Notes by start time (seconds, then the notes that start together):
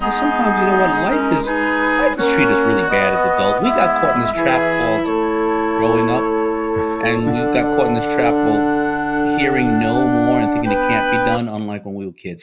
0.00 G#3 B3 D#4 G#4
1.07 C#4 A#4
1.43 D#4 G#4 B4
2.15 A#3 C#4 F#4 C#5
2.87 B3 D#5
3.61 G#3 E4 E5
4.34 E3 E4 G#4
5.02 A3 A4 C#5
7.20 D3 D4 F#5
9.93 D4
10.64 B3 B4 G5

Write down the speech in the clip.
Because sometimes, you know what, life is life is treated us really bad as adults. We got caught in this trap called growing up, and we got caught in this trap of hearing no more and thinking it can't be done, unlike when we were kids.